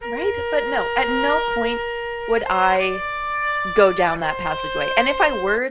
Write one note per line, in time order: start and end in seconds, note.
0.01 2.44 A#4
2.44 2.78 C5
2.78 4.18 D5
4.21 5.59 C5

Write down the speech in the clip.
right. But no, at no point would I go down that passageway. And if I were